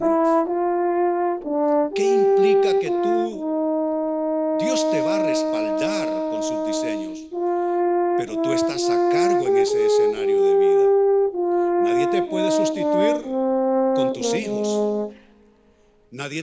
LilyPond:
\new Staff \with { instrumentName = "horn" } { \time 4/4 \tempo 4 = 127 e'4 f'2 d'4 | g'2 f'4 dis'4~ | dis'1~ | dis'2.~ dis'8 f'8~ |
f'4. e'4 f'4. | g'8 gis'4 g'2~ g'8 | f'2 dis'4 d'4 | c'2 ais8 gis4. | }